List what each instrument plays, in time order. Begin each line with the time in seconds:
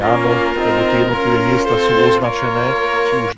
0.00 cello A#3, trombone C#4, violin F4, oboe A#4
0.54 cello C4, trombone D#4
1.12 cello C#4, trombone F4, violin A#4
1.64 cello C4, violin A4, oboe C5
2.22 cello A#3, violin A#4, oboe C#5